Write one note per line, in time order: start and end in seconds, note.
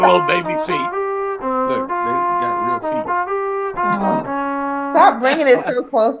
0.00 0.44 F4
0.44 0.67 D#4
0.68 0.92 F4
0.92 1.39 G4
1.41 1.88 C4
1.88 2.82 F4
2.82 3.05 D#4
3.07 3.27 F4
3.27 3.74 G4
3.76 3.99 F4
4.00 4.23 D#4
4.25 5.19 C#4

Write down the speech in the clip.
little baby feet. Look, they got real feet. Oh. Stop bringing it so close